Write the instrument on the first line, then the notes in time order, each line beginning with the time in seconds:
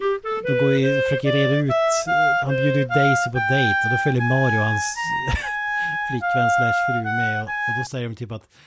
clarinet
0.00 G4
0.23 A4
0.43 B4
0.82 C5
1.23 D5
1.68 E5
2.05 F5
2.46 C5
2.89 F5
3.33 G5
4.17 G#5
4.95 A#5
5.41 G#5
6.20 F5
7.03 F#5
7.45 G#5